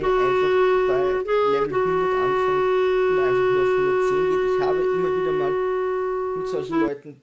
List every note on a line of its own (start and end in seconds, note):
0.01 1.25 F#4
1.25 1.67 G#4
1.70 6.69 F#4
6.69 6.88 E4